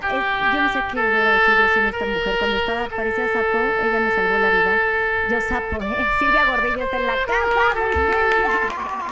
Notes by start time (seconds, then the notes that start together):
0.01 G4
0.95 A4
1.92 A#4
2.90 A4
5.80 D5
6.79 C5
7.27 A#4
7.74 A4